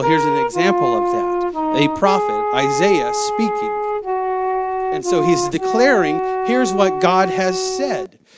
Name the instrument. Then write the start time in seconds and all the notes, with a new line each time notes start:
saxophone
0.01 A#4
0.50 F4
1.51 D#4
2.02 G#4
4.01 F#4
5.01 F4
5.56 F#4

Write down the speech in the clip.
here's an example of that a prophet, Isaiah, speaking. And so he's declaring here's what God has said